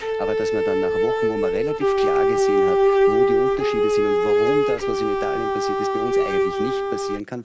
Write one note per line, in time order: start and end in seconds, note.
0.00 1.80 A4
1.80 3.58 G4
3.58 4.78 G#4
4.79 7.19 G4